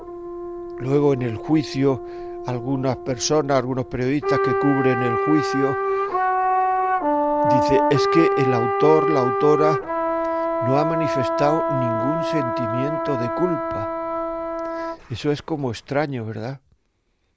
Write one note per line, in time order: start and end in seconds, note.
0.00 4.22 F4
4.22 6.09 G4
6.11 7.01 F#4
7.01 7.94 D4
7.94 9.81 G4
9.83 14.98 E4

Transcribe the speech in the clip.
luego en el juicio algunas personas, algunos periodistas que cubren el juicio, dice, es que el autor, la autora, no ha manifestado ningún sentimiento de culpa. Eso es como extraño, ¿verdad?